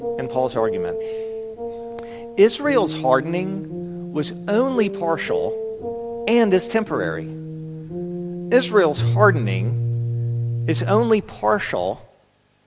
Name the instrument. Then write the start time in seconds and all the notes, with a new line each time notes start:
tuba
0.00 A#3
0.55 A3
1.56 A#3
2.64 D#3
3.69 F3
4.72 G3
5.26 A3
5.81 A#3
6.86 D#3
7.89 F3
8.96 A#2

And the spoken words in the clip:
in Paul's argument Israel's hardening was only partial and is temporary. Israel's hardening is only partial